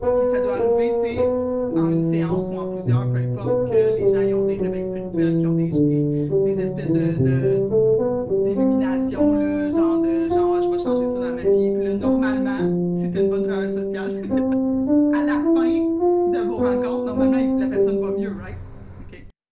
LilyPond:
\new Staff \with { instrumentName = "tuba" } { \time 4/4 \tempo 4 = 105 b4 ais4 b4 e4 | fis4 b,4 b8 a8 g4 | fis4 e4 d4 g8 fis8 | e8 c8 g8 a8 b8 g8 c'4 |
d'4 e'4 f'4 b4 | g4 c'4 f4 g4~ | g4 c'4 d'4 e'4 | f'4 b4 c'4 g4 | }